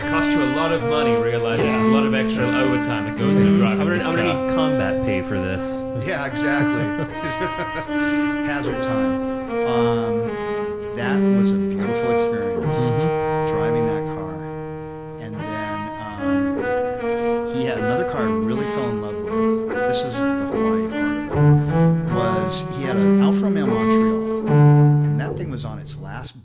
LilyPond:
\new Staff \with { instrumentName = "double bass" } { \time 4/4 \tempo 4 = 76 d'4 ais4 a4 d'4 | g4 c'2. | d'4 dis'4 d'4 c'4 | ais4 gis4 g4 ais4 |
dis2.~ dis8 dis'8~ | dis'8 cis'8 b8 ais4 b8 a8 gis8~ | gis8 a8 b8 cis'8 a8 d'8 d8 e8 | fis4 g4 a4 d4 | }